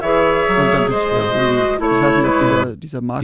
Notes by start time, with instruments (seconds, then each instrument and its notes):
0.00 bassoon E3, clarinet G#4, oboe C#5, flute E5
0.47 bassoon F#3
0.90 bassoon G#3, oboe C5, flute D#5
1.35 clarinet F#4
1.77 bassoon A3, clarinet E4, flute C#5, oboe C#5
2.22 bassoon G#3, oboe B4